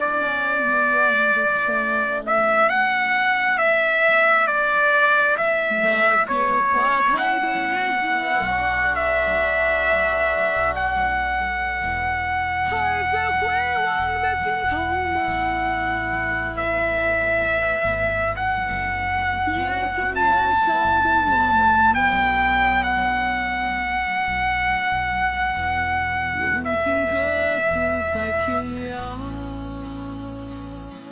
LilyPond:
\new Staff \with { instrumentName = "trumpet" } { \time 4/4 \tempo 4 = 67 d''2~ d''8 e''8 fis''4 | e''4 d''4 e''4 cis''4 | fis''2 e''2 | fis''1~ |
fis''2~ fis''8 e''4.~ | e''8 fis''2 a''4.~ | a''8 g''4 fis''2~ fis''8~ | fis''4.~ fis''16 e''2~ e''16 | }